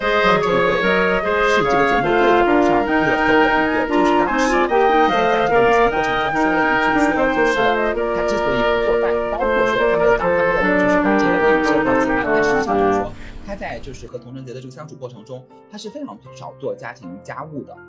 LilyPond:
<<
  \new Staff \with { instrumentName = "flute" } { \time 4/4 \tempo 4 = 147 dis''4 cis''4 dis''2 | f''2. g''4~ | g''4 gis''8 ais''4 gis''4 g''8~ | g''8 f''2 g''4.~ |
g''2~ g''8 f''8 dis''8 d''8~ | d''2. c''4 | d''4 c''4 d''4 ais'4~ | ais'4 c''8 ais'8 a'4 g'4 | }
  \new Staff \with { instrumentName = "oboe" } { \time 4/4 c''4 cis''2 c''4 | cis''4 c''4 ais'2~ | ais'2~ ais'8 c''8 d''8 dis''8~ | dis''4. d''4 dis''4 ais'8~ |
ais'4. c''2 ais'8~ | ais'2. c''4~ | c''8 ais'8 a'2 g'4~ | g'4 a'8 g'8 fis'4 d'4 | }
  \new Staff \with { instrumentName = "clarinet" } { \time 4/4 gis'2 ais'4 gis'4~ | gis'4 f'2 dis'4~ | dis'4. f'4 dis'8 f'8 g'8 | dis'8 c''4 ais'2 dis'8~ |
dis'2~ dis'8 f'4.~ | f'1~ | f'2 d'2 | dis'2 a8 ais16 c'16 ais4 | }
  \new Staff \with { instrumentName = "bassoon" } { \time 4/4 gis8 fis8 f4 fis4 gis4 | cis4 a4 d'4 dis'4 | dis8 dis'4 d'4 c'4 ais8~ | ais8 a4 ais4 dis4 dis'8~ |
dis'4 d'8 c'8 ais8 a4 ais8~ | ais2. a4 | ais4 f4 fis4 g8 f8 | dis8 d8 c4 d4 g,4 | }
>>